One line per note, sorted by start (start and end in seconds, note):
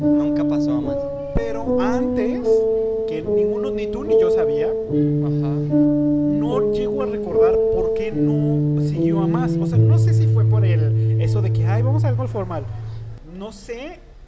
0.00 0.81 D4
0.84 1.65 C#4
1.65 2.43 B3
2.43 3.24 A3
3.24 4.05 G#3
4.07 4.88 A3
4.89 5.69 D3
5.69 6.49 D4
6.49 7.30 G#3
7.32 8.12 A3
8.12 8.93 D3
8.94 9.73 E3
9.73 12.16 A2